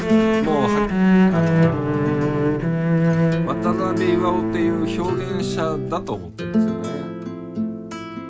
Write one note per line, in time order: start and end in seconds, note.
0.00 0.43 A3
0.46 0.89 G#3
0.89 1.32 F#3
1.32 1.72 E3
1.72 2.59 D3
2.62 3.45 E3
3.45 5.19 A2